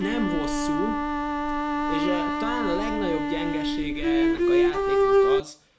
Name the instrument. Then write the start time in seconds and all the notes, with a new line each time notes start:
viola
0.00 D4
4.02 E4
4.38 F4
4.73 G4